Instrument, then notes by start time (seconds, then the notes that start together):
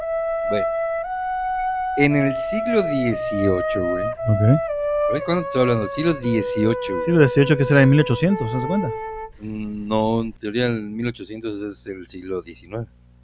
flute
0.00 E5
1.03 F#5
2.08 E5
3.11 D#5
4.16 E5
4.68 D5
5.19 C#5
6.22 B4
8.27 A4